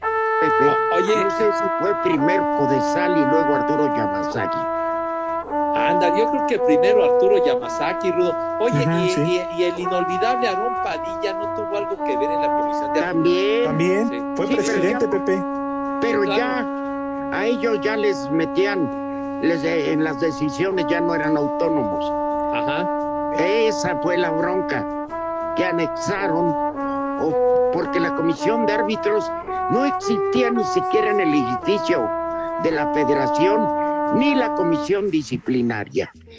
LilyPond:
\new Staff \with { instrumentName = "trombone" } { \time 4/4 \tempo 4 = 55 a'4 e'4 d'2 | e'4 d'4 b4 e'4~ | e'4 fis'4 e'4 d'4 | cis'1~ |
cis'2. d'4~ | d'2. e'4 | d'8 cis'8 b8 cis'8 d'8 e'8 fis'8 g'8 | fis'4 e'4 d'2 | }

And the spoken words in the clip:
Pepe. oye. No sé si fue primero Codesal y luego Arturo Yamazaki. Anda, yo creo que primero Arturo Yamazaki, Rudo. Oye, y, sí. y- y el inolvidable Aarón Padilla no tuvo algo que ver en la comisión de También. También. Sí. Fue Sí, pero presidente, ya- Pepe. Pero Sí, claro. ya a ellos ya les metían, les, eh, en las decisiones ya no eran autónomos. Ajá. Esa fue la bronca que anexaron, o porque la comisión de árbitros no existía ni siquiera en el edificio de la federación ni la comisión disciplinaria.